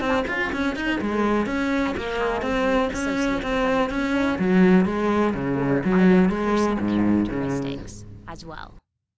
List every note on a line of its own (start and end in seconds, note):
0.00 0.24 C4
0.27 0.51 F4
0.52 0.76 C#4
0.76 1.00 D#4
1.01 1.46 G#3
1.46 1.94 C#4
1.97 2.41 A#3
2.41 2.90 C4
2.93 3.41 C#4
3.42 3.89 C4
3.89 4.38 C#4
4.38 4.85 F#3
4.85 5.33 G#3
5.34 5.82 C#3
5.84 6.29 F#3
6.29 6.77 G#3
6.79 7.28 G#2
7.29 7.77 C#3